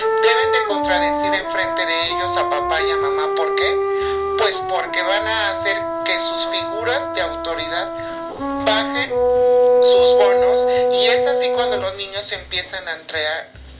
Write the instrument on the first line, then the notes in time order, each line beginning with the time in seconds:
trombone
0.00 A4
0.69 D4
1.39 E4
2.08 F4
2.78 G4
4.52 F#4
4.86 E4
8.38 C#4
9.06 B3